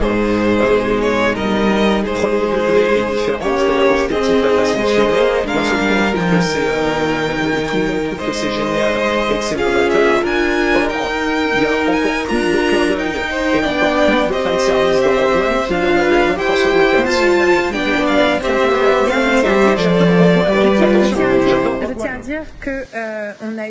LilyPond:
<<
  \new Staff \with { instrumentName = "violin" } { \time 4/4 \tempo 4 = 88 c''4. cis''8 dis''4 c''4~ | c''4 cis''4 dis''2 | f''4 g''2. | dis''2 f''8 e''8 gis''4 |
g''4. gis''8 ais''4 g''4~ | g''4 dis''4 e''4 f''4 | g''4 a''4 g''8 f''8 e''4 | f''8 e''8 d''2 c''4 | }
  \new Staff \with { instrumentName = "violin" } { \time 4/4 gis'2 ais'4 gis'4~ | gis'4 g'4 gis'4 c''4 | ais'1 | c''2 gis'4 ais'4~ |
ais'2.~ ais'8 c''8 | d''4 c''2~ c''8 b'8 | c''2 d''4 c''4~ | c''2 b'4 g'4 | }
  \new Staff \with { instrumentName = "viola" } { \time 4/4 dis'1~ | dis'4 cis'4 c'8 dis'8 gis'4 | d'4 dis'2.~ | dis'2 f'2 |
dis'2 f'4 dis'4 | d'4 g'2 f'4 | g'4 f'4 d'4 g'4 | c'8 g'8 a'4 g'8 f'8 e'4 | }
  \new Staff \with { instrumentName = "cello" } { \time 4/4 gis,4 gis4 g4 gis4~ | gis4 ais4 c'4 gis8 ais8 | gis8 g8 f8 dis2~ dis8 | gis2 cis'4 d'4 |
dis'2 d'4 dis'4 | b4 c'2 d'4 | e'4 f'4 b4 c'8 b8 | a8 g8 f4 g4 c4 | }
>>